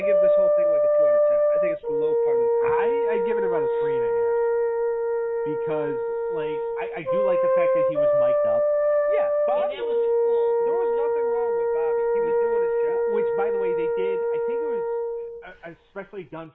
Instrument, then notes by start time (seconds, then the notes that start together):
horn
0.00 D5
1.83 A#4
7.05 C5
7.94 D5
9.78 A#4